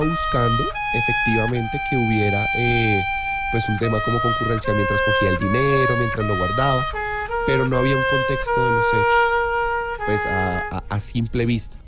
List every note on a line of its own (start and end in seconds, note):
0.00 0.73 D#5
0.73 1.50 G#5
1.54 3.82 G5
3.82 4.59 D#5
4.64 5.39 C5
5.39 6.16 C#5
6.19 6.93 D#5
6.93 7.29 G#4
7.29 7.67 A#4
7.71 8.45 C5
8.45 9.99 A#4
9.99 10.76 G#4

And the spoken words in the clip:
buscando efectivamente que hubiera eh, pues un tema como concurrencial mientras cogía el dinero, mientras lo guardaba, pero no había un contexto de los hechos. Pues a, a- a simple vista,